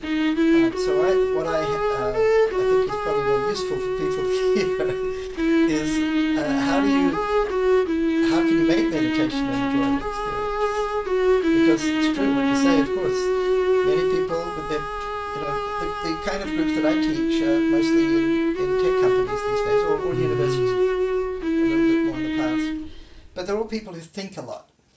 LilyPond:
\new Staff \with { instrumentName = "viola" } { \time 4/4 \tempo 4 = 84 dis'8 e'8 fis'4 gis'4 a'8 fis'8 | gis'4 fis'2~ fis'8 e'8 | dis'4 cis'4 gis'8 fis'8 e'4~ | e'8 dis'8 cis'4 gis'4. fis'8 |
e'8 dis'8 cis'4 fis'2 | gis'2. dis'4 | e'2 fis'4 gis'4 | fis'2 e'4 dis'4 | }